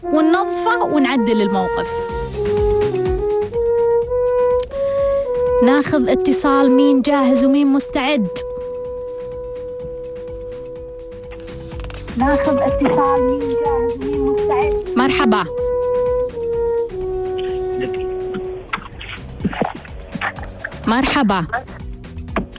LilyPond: \new Staff \with { instrumentName = "horn" } { \time 4/4 \tempo 4 = 103 f'2 ais'2 | gis'4 fis'8 gis'8 ais'4 b'4 | cis''4 b'4 fis'4 b'4 | cis''4 b'2.~ |
b'1~ | b'4 cis''4 b'4 ais'4 | gis'4. fis'4 b'4. | ais'4 fis'2. | }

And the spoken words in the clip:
وننظفه ونعدل الموقف. ناخذ اتصال مين جاهز ومين مستعد. ناخذ اتصال مين جاهز ومين مستعد. مرحبا. مرحبا.